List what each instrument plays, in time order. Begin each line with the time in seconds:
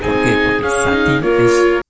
0.00 double bass C4, viola D#4, clarinet G#4, oboe G#5
0.62 double bass C#4, viola C#4, oboe F5
0.91 viola D#4
1.21 double bass A#3, viola F4, clarinet A#4, oboe C#5